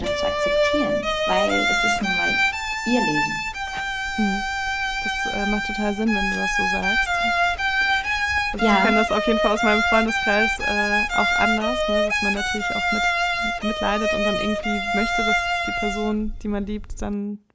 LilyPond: \new Staff \with { instrumentName = "violin" } { \time 4/4 \tempo 4 = 119 d''2 dis''4 f''4 | g''4 a''2 g''4~ | g''1 | gis''4. g''8 f''4 g''4 |
gis''4 f''4 dis''4 f''4 | g''4 gis''4 f''4 dis''4 | gis''8 fis''8 f''2 dis''4~ | dis''4 f''2. | }